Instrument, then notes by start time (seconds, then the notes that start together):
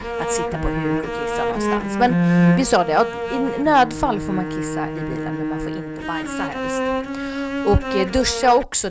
cello
0.00 A#3
0.52 D#3
1.03 A#3
1.54 G#3
1.81 G3
2.08 F3
2.60 A#3
3.66 D#3
6.01 D#4
6.26 C#4
6.52 C4
7.04 C#4
7.81 C4
8.09 A#3